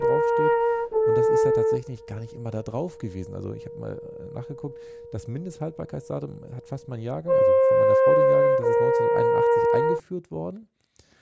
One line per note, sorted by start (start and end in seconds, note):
0.00 0.90 A#4
0.91 1.82 A4
1.82 7.26 A#4
7.26 8.62 C5
8.62 9.98 A#4